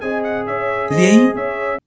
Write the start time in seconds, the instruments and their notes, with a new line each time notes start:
0.00 tuba C4, trombone G#4, horn D#5, trumpet G#5
0.23 trumpet F#5
0.46 tuba C#4, horn C#5, trumpet E5
0.88 tuba G#3, horn C5, trumpet D#5
1.34 tuba C#4, horn C#5, trumpet E5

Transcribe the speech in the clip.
De ahí